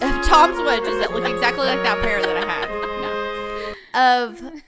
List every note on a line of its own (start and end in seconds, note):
0.00 0.26 C#4
0.00 0.79 F4
0.00 0.53 G#4
0.00 1.62 C#5
0.29 0.54 C4
0.53 1.08 A#3
0.53 0.80 A#4
0.79 1.05 F#4
0.79 1.07 C5
1.07 1.61 F3
1.07 1.58 G#4
1.07 2.66 C#5
1.58 2.14 F#3
1.58 2.66 A#4
1.58 3.74 D#5
2.14 2.68 D#3
2.66 3.74 G#3
2.66 3.74 G#4
2.66 3.73 C5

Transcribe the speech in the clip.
of Tom's wedges that look exactly like that pair that I had. No, of